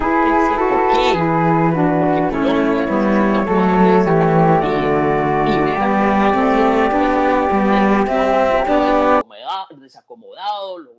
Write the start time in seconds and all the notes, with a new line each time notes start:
0.00 E4 G#4 B4
0.57 F#4 A4
1.13 E3 E4 G#4
1.73 D4 F#4
2.29 A3 C#4 E4 C#5
2.88 G3 B3
3.45 F#3 A3 A4
4.06 E3 G4
4.59 D3 F#4 D5
5.75 G3 B3 G4
6.33 A3 C4
6.90 B3 D4
7.51 G3 B3
8.06 C4 E5
8.65 B3 D4 D5